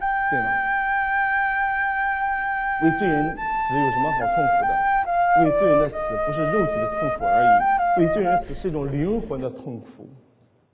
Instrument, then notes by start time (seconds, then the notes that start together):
flute
0.00 G5
3.36 A5
4.21 F5
4.62 G5
5.05 F5
5.44 D5
5.91 D#5
7.19 F5
7.59 G5
7.78 F5
7.99 D#5
8.23 F5